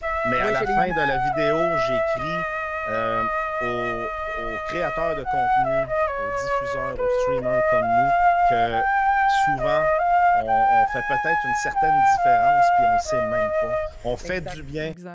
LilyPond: \new Staff \with { instrumentName = "flute" } { \time 4/4 \tempo 4 = 138 e''4. fis''8 gis''8 fis''8 e''4~ | e''4 dis''2.~ | dis''1 | fis''4 e''8 dis''8 cis''2 |
b'4 dis''4 f''2 | g''2 dis''4 f''4 | g''4 gis''2 g''4 | f''2 dis''2 | }